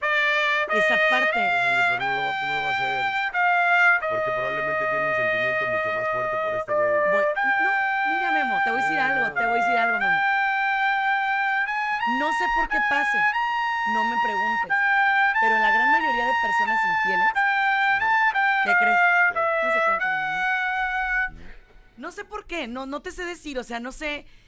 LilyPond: \new Staff \with { instrumentName = "trumpet" } { \time 4/4 \tempo 4 = 90 d''4 dis''4 f''4 g''4~ | g''4 f''4 dis''2~ | dis''2 d''4 g''4~ | g''2 f''4 g''4~ |
g''4. gis''8 ais''4 gis''4 | ais''2 g''4 a''4 | ais''4 a''4 g''4 a''8 g''8 | f''4 e''4 fis''2 | }